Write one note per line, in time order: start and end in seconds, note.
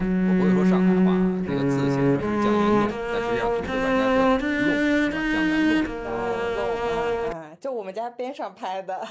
0.00 1.46 F#3
1.47 2.20 C#3
2.21 2.89 G#3
2.89 3.63 A#3
3.68 4.40 C4
4.40 5.11 D4
5.11 5.84 D#4
5.85 7.31 A#3